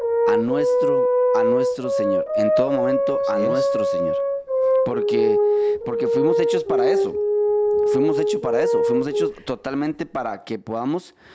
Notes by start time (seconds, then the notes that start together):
0.00 A#4
0.46 B4
1.81 C#5
2.26 D#5
2.67 C#5
4.47 C5
4.90 G#4
5.80 A#4
6.66 G4
7.09 G#4
8.42 A#4
9.09 G#4